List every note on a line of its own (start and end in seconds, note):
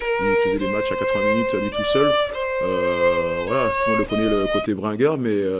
0.00 0.57 A#4
0.59 1.72 C5
1.72 2.30 D5
2.33 3.47 C5
3.47 4.05 C#5
4.09 4.66 D#5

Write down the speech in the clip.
Il faisait des matchs à 80 minutes à lui tout seul. Euh, voilà, tout le monde le connaît le côté bringueur, mais